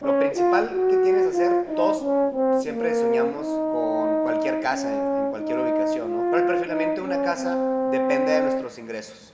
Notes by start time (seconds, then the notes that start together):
0.01 C#4
0.35 F4
0.71 F#4
1.32 F4
1.67 D#4
1.98 C#4
2.32 C4
2.67 A#3
3.33 D#4
4.69 C#4
5.35 D#4
6.01 F4
6.65 D#4
7.00 C#4
7.33 C4